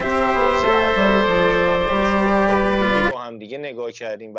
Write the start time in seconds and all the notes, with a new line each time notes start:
0.00 C4 G4 C5 E5
0.34 B3
0.62 A3 A4
0.95 G3
1.23 F3 D5
1.88 G3 G4
2.49 B4
2.81 F4